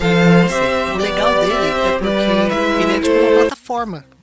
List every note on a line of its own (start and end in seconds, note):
0.00 0.48 F3
0.00 0.47 A4
0.00 0.99 C5
0.00 0.49 F5
0.48 0.98 C4
0.48 2.50 G4
0.48 0.98 E5
0.98 1.49 B3
0.98 1.48 D5
0.98 1.74 D5
1.48 2.00 C4
1.48 1.98 E5
1.76 2.01 C5
2.00 2.50 G3
2.00 3.02 B4
2.00 2.49 D5
2.49 3.01 G#3
2.49 3.49 E4
2.49 2.99 E5
3.01 3.49 A3
3.01 3.49 A4
3.01 3.49 C5